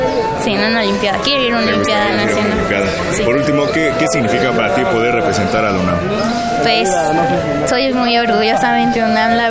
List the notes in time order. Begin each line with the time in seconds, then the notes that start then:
0.00 A4
0.54 B4
1.06 C#5
1.56 D5
2.10 E5
3.17 D5
3.70 E5
4.21 F5
5.78 D5
6.03 D#5
6.31 F5
6.83 G5
7.35 E5
7.93 F5
8.43 G5
8.96 F5